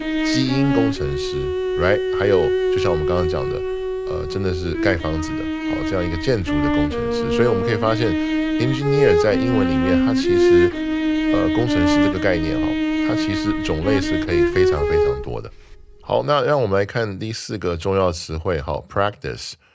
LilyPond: \new Staff \with { instrumentName = "viola" } { \time 4/4 \tempo 4 = 126 dis'4 cis'4 fis'2~ | fis'1~ | fis'2 e'8 dis'4.~ | dis'4. d'4 ais4.~ |
ais8 dis'2 gis'4 c'8~ | c'4. f'4 dis'4.~ | dis'8 d'4 dis'2~ dis'8~ | dis'4 cis'8 dis'8 f'8 fis'8 gis'4 | }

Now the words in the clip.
基因工程师，right？还有，就像我们刚刚讲的，呃，真的是盖房子的，好，这样一个建筑的工程师。所以我们可以发现，engineer 在英文里面，它其实，呃，工程师这个概念，哈，它其实种类是可以非常非常多的。好，那让我们来看第四个重要词汇，好，practice。